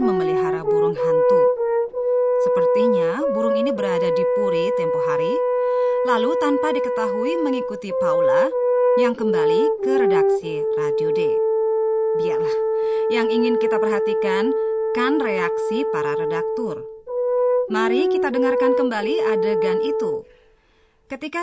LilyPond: \new Staff \with { instrumentName = "horn" } { \time 4/4 \tempo 4 = 95 fis'4 gis'8 b'4 ais'8 b'4~ | b'4 cis''4 b'2~ | b'1~ | b'8 c''4 b'4 a'4 g'8~ |
g'8 a'2.~ a'8~ | a'1~ | a'2. b'4 | fis'4 b'4 a'2 | }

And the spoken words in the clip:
memelihara burung hantu. Sepertinya burung ini berada di Puri tempo hari, lalu tanpa diketahui mengikuti Paula yang kembali ke redaksi Radio D. Biarlah, yang ingin kita perhatikan kan reaksi para redaktur. Mari kita dengarkan kembali adegan itu. Ketika